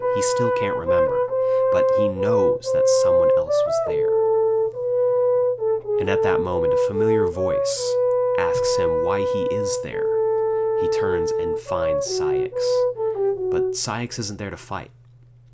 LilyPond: \new Staff \with { instrumentName = "horn" } { \time 4/4 \tempo 4 = 139 b'2 c''8 b'8 c''4~ | c''4 b'4 c''2 | d''8 e''8 a'2 b'4~ | b'4 a'8 gis'8 a'4 b'4 |
a'4 cis''4 b'2~ | b'2. a'4~ | a'2. cis''4 | fis'4 b'4 a'8 g'8 fis'4 | }